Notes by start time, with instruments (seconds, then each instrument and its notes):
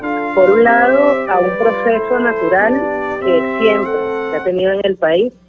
0.00 tuba D4, trombone F4, horn A4, trumpet F5
0.35 horn B4
0.64 tuba C4, trombone G4, horn C5, trumpet E5
1.26 tuba G3, horn B4, trumpet D5
1.60 trombone F4
1.92 tuba A3, trombone E4, horn A4, trumpet C5
2.55 tuba B3, trombone D4, horn G4, trumpet D5
3.20 trombone C4, tuba C4, trumpet E5
3.83 tuba A3, horn A4, trumpet F#5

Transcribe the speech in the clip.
Por un lado, a un proceso natural que siempre se ha tenido en el país